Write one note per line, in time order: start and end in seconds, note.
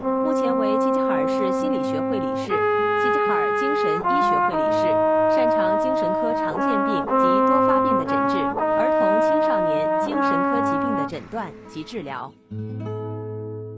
0.00 2.49 C4
2.49 4.00 G#4
4.03 4.52 F4
4.52 6.53 D#4
6.56 7.06 C#4
7.09 8.05 C4
8.05 8.55 C#4
8.59 10.10 D#4
10.10 11.11 C#4